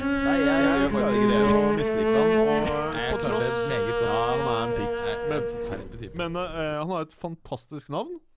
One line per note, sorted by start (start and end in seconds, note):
0.00 0.88 C#4
0.90 1.78 G#3
1.78 2.63 A3
2.63 5.71 A#3